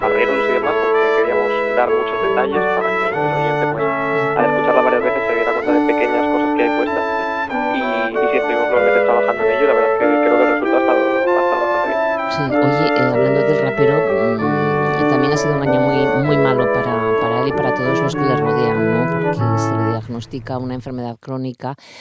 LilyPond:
<<
  \new Staff \with { instrumentName = "trumpet" } { \time 4/4 \tempo 4 = 96 e''4 cis''8 d''8 e''4 cis''4 | d''8 e''8 fis''4 e''4 d''4 | e''4 fis''4. g''8 a''4 | g''4 fis''4 f''8 e''4. |
f''4 g''4 a''4. g''8 | f''4 e''2 d''4~ | d''4 fis''4 e''8 d''8 cis''4 | d''4 cis''8 b'4. a'4 | }
  \new Staff \with { instrumentName = "horn" } { \time 4/4 b'4 a'4 b'4 a'4~ | a'1~ | a'1 | b'8 cis''8 d''2 cis''4 |
d''4 c''4. d''8 e''4 | d''2 cis''4 a'4~ | a'4 d''8 cis''8 b'4 a'4~ | a'8 gis'8 a'4. gis'8 e'4 | }
  \new Staff \with { instrumentName = "trombone" } { \time 4/4 e'1 | fis'8 e'8 d'4 cis'4 d'4 | e'4 d'2 e'4 | d'8 e'8 fis'8 d'8 b'4 a'4~ |
a'4 g'4 f'4 e'4 | a'4 ais'4 a'8 g'8 fis'4~ | fis'8 e'8 d'4 e'2 | d'8 e'8 fis'4 e'8. d'16 cis'4 | }
  \new Staff \with { instrumentName = "tuba" } { \time 4/4 gis4 a4 gis4 a8 g8 | fis4 d4 a4 b4 | cis'4 d'2 cis'4 | b4 a4 gis4 a4 |
d'4 e'4 f'4 cis'4 | d'4 g4 a4 d4 | d'8 cis'8 b8 a8 gis4 a8 cis'8 | fis8 e8 d4 e4 a,4 | }
>>